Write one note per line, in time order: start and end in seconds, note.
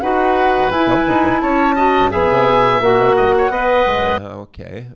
0.00 0.70 D#4
0.00 0.71 F#4
0.00 1.41 B4
0.00 0.70 F#5
0.70 1.05 E4
0.70 1.76 E4
0.70 1.40 G#5
1.07 1.42 D#4
1.40 2.12 C#4
1.40 1.75 C#5
1.40 2.10 A5
1.75 2.09 F#4
1.75 2.10 D#5
2.09 2.80 B3
2.09 2.79 G#4
2.09 3.16 E5
2.09 2.81 G#5
2.80 3.49 A#3
2.80 3.50 F#4
2.80 4.18 F#5
3.16 3.33 D#5
3.37 3.51 C#5
3.49 3.84 B3
3.49 4.18 B4
3.49 4.18 D#5
3.85 4.18 G#3